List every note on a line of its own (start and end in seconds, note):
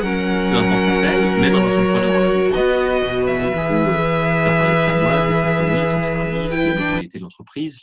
0.00 2.51 F#3
0.00 1.53 C#4
0.00 2.52 A#4
0.00 1.50 F#5
1.51 3.53 F#4
1.51 2.51 C#5
2.52 3.02 B3
2.52 7.01 B4
2.52 3.26 D#5
3.02 3.52 B2
3.26 6.50 E5
3.52 7.01 E3
3.52 6.51 G#4
6.50 6.76 E4
6.50 7.00 G5
6.77 7.01 D4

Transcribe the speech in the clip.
euh, peu importe la taille, même un entrepreneur en a besoin. Euh, il faut faire parler de sa boîte, de son produit, de son service, la notoriété de l'entreprise,